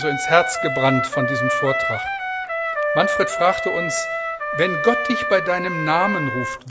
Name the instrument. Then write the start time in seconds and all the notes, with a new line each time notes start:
trumpet
0.00 F#5
0.54 E5
1.11 D5
1.65 E5
1.93 F#5
2.05 G5
2.19 F#5
2.48 E5
2.75 D5
3.29 E5
4.39 D5
5.48 C5